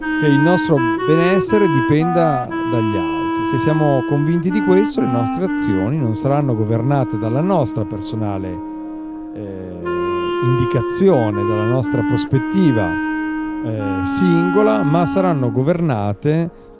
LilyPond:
\new Staff \with { instrumentName = "clarinet" } { \time 4/4 \tempo 4 = 122 dis'4. e'8 fis'4 e'4 | b4 e'2.~ | e'4 d'4 c'4 d'4 | dis'1~ |
dis'1 | f'2~ f'8 dis'8 f'4 | d'4 dis'2. | cis'1 | }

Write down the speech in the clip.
che il nostro benessere dipenda dagli altri. Se siamo convinti di questo, le nostre azioni non saranno governate dalla nostra personale eh, indicazione dalla nostra prospettiva eh, singola, ma saranno governate